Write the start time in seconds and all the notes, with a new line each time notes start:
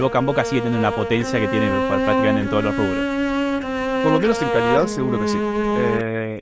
0.00 A#3
1.21 C4
2.43 C#4
3.62 C4
4.23 A#3
4.80 G#3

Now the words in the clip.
boca en boca sigue teniendo una potencia que tiene prácticamente en todos los rubros. Por lo menos en calidad, seguro que sí. Eh,